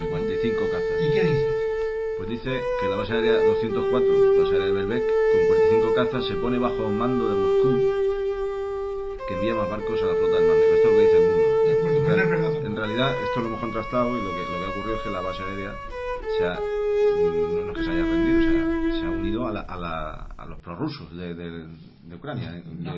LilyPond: \new Staff \with { instrumentName = "viola" } { \time 4/4 \tempo 4 = 98 a'1 | b'4 a'4 g'2 | a'2 g'2~ | g'2. c''4 |
a'1~ | a'4 b'4 cis''2~ | cis''2 b'8 a'8 gis'4~ | gis'4 e'2. | }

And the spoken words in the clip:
de 45 cazas. ¿Y qué dice? Pues dice que la base aérea 204, la base aérea de Belbek, con 45 cazas, se pone bajo mando de Moscú, que envía más barcos a la flota del Mar Negro. Esto es lo que dice el mundo. De acuerdo, pero es verdad. En realidad, esto lo hemos contrastado y lo que, lo que ha ocurrido es que la base aérea se ha no, es que se haya rendido, o sea, se ha unido a, a, los prorrusos de, de, Ucrania.